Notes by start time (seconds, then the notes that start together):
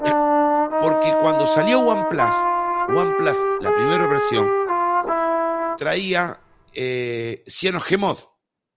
0.00 D4
0.70 D#4
2.18 F4
2.88 G4
3.65 G#4
4.33 G4
4.68 F4
5.07 E4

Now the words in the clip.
Porque cuando salió OnePlus, OnePlus, la primera versión, traía eh, CyanogenMod.